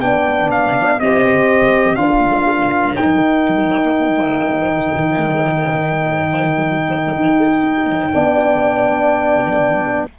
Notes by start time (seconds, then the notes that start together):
0.00 B3 D4 D5 G5
0.51 F5
0.99 C4 G4 C5 D#5
1.95 D4 F4 A#4 F5
2.95 D#4 G5
4.95 D#3
7.15 D#4
8.11 B3 D4 D5